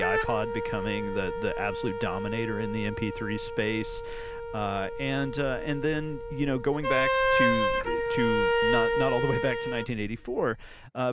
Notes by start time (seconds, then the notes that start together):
0.00 A4
0.24 A#4
6.83 C5
7.84 A#4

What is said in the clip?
iPod becoming the the absolute dominator in the MP3 space, uh, and uh, and then you know going back to to not not all the way back to 1984, uh,